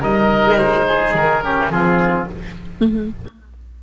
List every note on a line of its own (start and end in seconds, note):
0.00 0.58 G3
0.00 1.43 D#4
0.00 0.85 A#4
0.00 0.57 D#5
0.57 1.13 G#3
0.57 1.14 C5
0.87 1.44 G#4
1.13 1.70 D#3
1.13 1.70 A#4
1.43 1.71 C#4
1.43 1.72 G4
1.70 2.27 F3
1.70 2.27 C4
1.70 2.28 F4
1.70 2.27 G#4